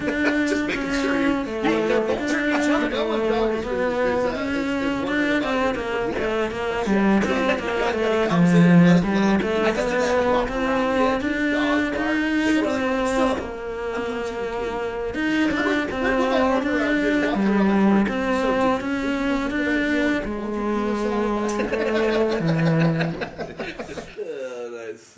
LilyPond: \new Staff \with { instrumentName = "cello" } { \time 4/4 \tempo 4 = 83 d'4 cis'4 a4 d'4 | a4 b4 cis'4 d'8 c'8 | ais8 a8 ais8 g8 c'8 ais8 a8 f8~ | f8 g8 a8 b4 c'4 d'8~ |
d'8 dis'4 c'4 ais4.~ | ais4 dis'8 d'8 c'4 d'4 | g4 c'4 cis'4 d'4 | gis2 a4 e4 | }